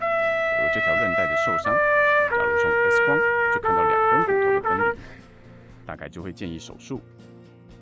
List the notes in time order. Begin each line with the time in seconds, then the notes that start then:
0.00 E5
1.64 D5
2.30 A#4
3.63 A4
4.27 G4
4.63 A4
4.78 A#4